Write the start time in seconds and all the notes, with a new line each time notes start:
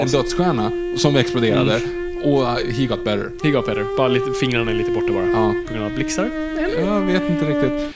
0.01 F4
3.39 G4
4.53 F4
5.65 D#4
6.78 D4